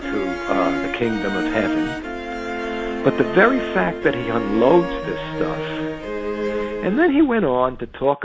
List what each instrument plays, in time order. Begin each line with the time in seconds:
0.00 cello C#4, viola C#4, violin F4 F5
1.00 viola A#3, violin D#4 F#5, cello D#4
1.50 violin F5
1.76 violin F#5
2.01 cello A3, viola C4, violin F4 F5
3.03 violin D#5
4.00 cello A#3, viola C#4, violin C#5
5.01 cello D#3, viola D#4, violin A#4
6.00 cello G#3, violin G#4 C5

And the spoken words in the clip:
to uh, the kingdom of heaven. But the very fact that he unloads this stuff, and then he went on to talk